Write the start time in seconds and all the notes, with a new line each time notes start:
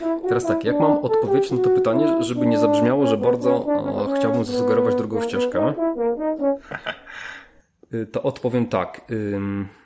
0.00 E4
0.23 F#4
0.43 E4
0.65 D4
1.07 A4
1.26 G4
1.50 F#4
1.90 E4
2.35 D4
2.97 C#4
3.18 B3
3.40 C#4
3.65 D4
3.82 C#4
3.95 B3
4.02 C#4
4.46 B3
5.12 A#3
5.31 B3
5.53 D#4
5.76 E4
5.95 A#3
6.16 D#4
6.39 C#4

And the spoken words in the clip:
Teraz tak, jak mam odpowiedzieć na to pytanie, żeby nie zabrzmiało, że bardzo o, chciałbym zasugerować drugą ścieżkę, y, to odpowiem tak.